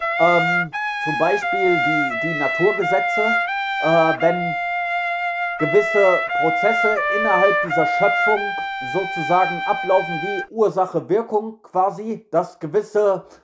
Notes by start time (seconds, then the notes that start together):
0.00 F5
0.72 G#5
1.42 F5
2.10 E5
2.81 F5
3.47 G5
4.19 F5
5.58 E5
6.29 F5
6.96 D5
7.69 F5
8.36 G5